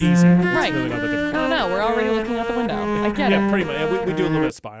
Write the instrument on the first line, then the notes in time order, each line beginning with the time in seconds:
cello
0.00 F3
0.42 F4
0.65 D#4
0.92 D4
1.35 C4
1.59 A#3
1.82 A3
2.25 A#3
2.69 G#3
3.15 G3
3.63 A#3
4.07 D#3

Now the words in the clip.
easy. It's Right. really not that difficult. Oh, no. We're already looking out the window. I get it. yeah, it. pretty much. Yeah, we, we do a little bit of spy.